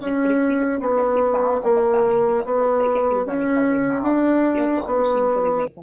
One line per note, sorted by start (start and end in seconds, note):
0.00 0.80 C#4
0.80 1.61 B3
1.63 2.44 A#3
2.44 3.25 B3
3.25 4.02 C#4
4.02 4.83 D4
4.86 5.67 B3